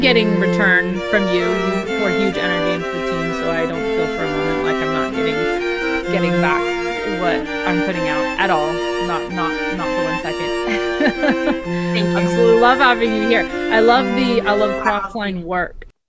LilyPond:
<<
  \new Staff \with { instrumentName = "violin" } { \time 4/4 \tempo 4 = 129 c''2 d''4 e''4 | f''4 d''4 e''2 | f''2 e''4 f''4 | g''4 f''2. |
g''4 a''4 ais''2 | g''4 a''4 ais''4 g''4~ | g''4 a''2. | g''4 f''2 e''4 | }
  \new Staff \with { instrumentName = "violin" } { \time 4/4 a'2 ais'2 | a'4 g'2. | a'4 g'2 a'4 | ais'4 c''4 ais'4. a'8 |
ais'4 c''4 d''2 | ais'4 c''4 d''2 | c''1~ | c''2 b'4 c''4 | }
  \new Staff \with { instrumentName = "viola" } { \time 4/4 f'2. g'4 | c'4 d'4 c'2~ | c'4 d'4 c'4. f'8~ | f'8 e'8 f'2 dis'8 c'8 |
d'4 dis'4 f'2 | dis'2 f'2 | e'4 f'2. | e'4 f'4 g'2 | }
  \new Staff \with { instrumentName = "cello" } { \time 4/4 f2 ais4 a8 g8 | a4 b4 c'4 b4 | a4 b4 c'4 a8 d'8 | ais8 c'8 f4 ais4 dis'4 |
d'4 c'4 ais2 | dis'8 d'8 c'4 ais2 | c'4 f2 f'4 | c'4 d'4 g4 c'4 | }
>>